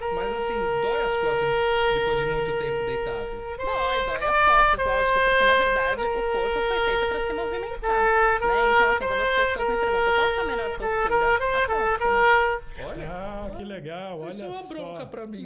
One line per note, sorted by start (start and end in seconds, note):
0.00 3.58 A#4
3.58 4.18 C5
4.21 4.77 D5
4.77 5.97 C5
5.97 7.77 A#4
7.82 8.40 A4
8.40 9.00 A#4
9.00 9.58 C5
9.58 10.78 A#4
10.81 11.10 A4
11.10 11.39 A#4
11.39 11.68 C5
11.68 11.98 A4
12.00 12.60 A#4